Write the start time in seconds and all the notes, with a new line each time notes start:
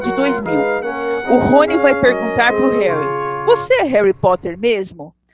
0.00 F#3 F#4 A#4 F#5
0.24 F4
0.43 G#3 D#4 B4 F5
0.81 A#3 C#4 A#4 F#5
1.24 C4 D#4 G#4
1.66 C#4 F5
2.04 F#3 A#4 D#5
2.44 G#3 C4 G#4
2.87 C#3 F4 C#5